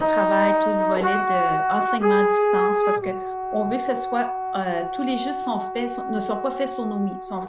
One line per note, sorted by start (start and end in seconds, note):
0.00 1.00 D#4
1.02 2.00 F#4
2.00 3.00 G#4
3.00 7.47 F#4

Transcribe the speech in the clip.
travail, tout le volet d'enseignement à distance parce que on veut que ce soit tous les jeux sont faits ne sont pas faits sur nos mis, sont